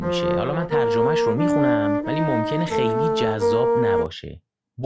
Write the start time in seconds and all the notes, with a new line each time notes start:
0.00 F3
0.69 A#3
1.35 D4
2.03 D#4
2.69 A3
3.39 A#3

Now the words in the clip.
میشه. حالا من ترجمهش رو می‌خونم ولی ممکنه خیلی جذاب نباشه.